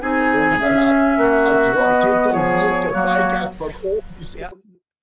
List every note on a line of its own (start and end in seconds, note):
0.00 0.59 C4
0.00 0.58 D#4
0.00 1.18 G#4
0.00 0.59 G#5
0.59 1.17 C#4
0.59 1.77 C#4
0.59 1.76 E5
1.17 1.74 A#3
1.17 2.34 F#4
1.74 2.33 B3
1.74 2.91 B3
1.74 2.32 D#5
2.32 2.92 F3
2.32 2.92 G#4
2.32 3.49 C#5
2.91 3.51 F#3
2.91 3.49 A#3
2.91 3.51 F#4